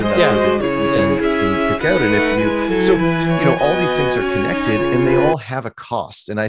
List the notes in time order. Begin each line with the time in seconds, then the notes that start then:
0.00 G#3 G#4 C5 D#5
0.33 F#4
0.59 C#3 E4 G#4 C#5
1.20 C#4 E5
1.79 B3 D#4 B4 F#5
2.08 A3
2.37 G#3 E4 G#5
2.68 F#3 A4
2.97 E3 B4
3.29 C#5
3.58 B3 F#4 D#5
4.17 C#4 C#5
4.49 D#4
4.75 C#3 F4
5.07 B4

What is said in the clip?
and that sort of thing that you can Yes. can pick out and if you so you know all these things are connected and they all have a cost and i